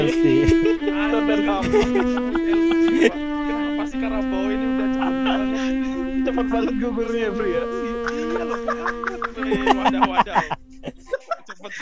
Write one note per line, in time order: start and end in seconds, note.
0.00 0.78 E4
0.79 1.57 D4
1.58 2.32 B3
2.32 3.10 E4
3.13 3.90 D4
3.90 7.00 C4
7.00 9.34 A#3
9.36 10.14 C4